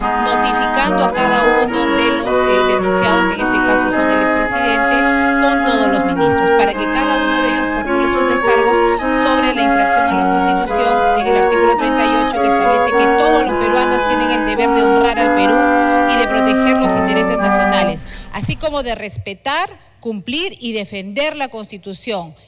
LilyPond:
<<
  \new Staff \with { instrumentName = "flute" } { \time 4/4 \tempo 4 = 107 gis'4. ais'8 b'4 cis''4 | dis''4 cis''4 b'4 dis''4 | f''2. g''4 | gis''2. ais''4 |
gis''4 f''4 fis''4 f''4 | fis''8 ais''8 gis''4 f''4 fis''4 | gis''2 fis''4 f''4~ | f''4 dis''4. d''4. | }
  \new Staff \with { instrumentName = "oboe" } { \time 4/4 dis'2 gis'4 ais'4 | b'4 ais'4 fis'4 gis'4~ | gis'2. ais'4 | c''2 cis''2 |
dis''4 gis'4 ais'4 b'4 | cis''4 dis''4 cis''2 | b'2 ais'4 gis'8 g'8~ | g'2 a'4 g'4 | }
  \new Staff \with { instrumentName = "clarinet" } { \time 4/4 b4. ais8 gis8 b8 e'4 | fis'4. e'8 dis'2 | cis'1 | dis'2 f'4 g'8 f'8 |
dis'4 cis'2 gis'4 | fis'8 f'8 dis'4 gis'4 cis'8 dis'8 | f'4 dis'4 cis'4 d'4~ | d'4 c'2 b4 | }
  \new Staff \with { instrumentName = "bassoon" } { \time 4/4 gis4. fis8 e8 dis8 cis4 | b,4 fis4 b,4 c'4 | cis'2 c'4 ais4 | gis2 cis'8 c'8 ais4 |
c'4 cis'4 fis4 gis4 | ais4 c'4 cis'8 b8 ais4 | gis2 ais4 b4~ | b4 c'4 fis4 g4 | }
>>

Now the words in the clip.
notificando a cada uno de los eh, denunciados, que en este caso son el expresidente, con todos los ministros, para que cada uno de ellos formule sus descargos sobre la infracción a la Constitución en el artículo 38 que establece que todos los peruanos tienen el deber de honrar al Perú y de proteger los intereses nacionales, así como de respetar cumplir y defender la Constitución